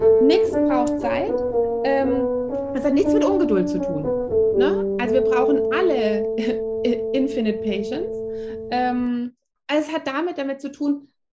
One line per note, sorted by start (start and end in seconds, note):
0.00 0.49 A3
0.52 1.01 D4
1.01 1.26 C#4
1.28 1.51 B3
1.51 2.02 A#3
2.04 2.49 B3
2.49 2.99 C#4
3.04 3.78 D4
3.78 4.03 C#4
4.04 4.29 B3
4.29 4.53 A3
4.53 5.03 G3
5.03 9.07 A3